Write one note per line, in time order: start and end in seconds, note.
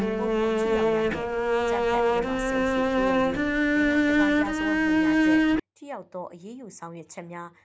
0.00 1.11 A3
1.13 2.23 A#3
2.23 3.34 C4
3.35 4.45 D4
4.45 5.57 D#4